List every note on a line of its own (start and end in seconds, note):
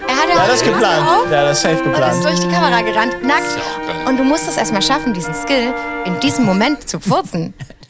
0.00 0.41 E4
0.00 0.40 G4
0.00 0.82 C5
0.00 0.40 G5
0.42 1.60 F4
0.42 0.60 F4
0.42 1.22 A5
0.60 0.80 E4
0.83 1.03 D4
0.83 1.63 D5
1.03 1.23 C4
1.22 1.61 A#3
1.22 1.99 G5
1.60 2.01 C4
1.60 2.00 E4
1.60 3.21 C5
1.99 2.81 F3
1.99 3.62 F4
1.99 3.19 A5
2.81 3.21 F4
3.21 3.64 D4
3.21 6.81 A#4
3.21 3.59 F5
3.59 5.21 D#4
3.59 4.42 D#4
3.59 5.19 G5
4.42 5.22 D#3
5.21 6.82 A#3
5.21 6.81 D4
5.21 6.82 F5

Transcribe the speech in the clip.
Er hatte Der hat das geplant. auf Der hat das safe und ist geplant. durch die Kamera gerannt, nackt. Ist ja auch geil. Und du musst es erstmal schaffen, diesen Skill in diesem Moment zu furzen.